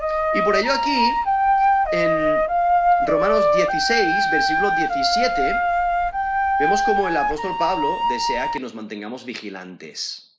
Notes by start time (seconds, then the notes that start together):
0.00 D#5
0.63 A#5
1.25 G5
1.86 D#5
2.47 F5
3.07 D5
3.68 G5
4.89 F5
6.11 G5
7.02 G#5
7.37 A#5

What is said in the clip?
Y por ello aquí, en Romanos 16, versículo 17, vemos como el apóstol Pablo desea que nos mantengamos vigilantes.